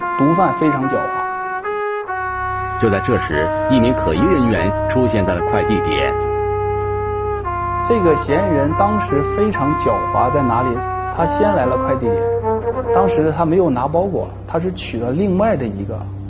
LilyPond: \new Staff \with { instrumentName = "trombone" } { \time 4/4 \tempo 4 = 145 f'2 fis'2 | gis'4 fis'2. | dis'2 cis'4 dis'4~ | dis'4 gis'2.~ |
gis'2 f'2 | dis'4 f'4 g'4 f'4~ | f'2 fis'4 d'4 | c'4 ais4 a8 ais16 c'16 ais4 | }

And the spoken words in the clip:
毒贩非常狡猾。就在这时，一名可疑人员出现在了快递点。这个嫌疑人当时非常狡猾，在哪里？他先来了快递点，当时他没有拿包裹，他是取了另外的一个